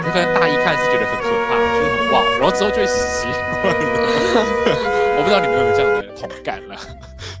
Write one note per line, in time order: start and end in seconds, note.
0.00 1.22 B3
0.00 4.80 F#4
0.00 1.21 B4
0.00 1.19 D#5
1.19 2.42 A#3
1.19 1.81 A#4
1.19 2.39 C#5
1.81 2.41 C#5
2.40 3.61 B3
2.40 6.01 B4
2.40 4.80 D#5
3.61 4.81 A#3
4.80 6.01 G#3
4.80 6.00 G#4
4.80 6.01 F5